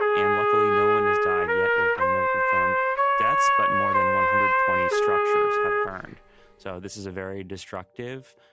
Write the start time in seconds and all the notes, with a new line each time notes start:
0.00 G#4
1.47 A#4
1.99 C5
2.96 C#5
3.93 C5
4.91 G#4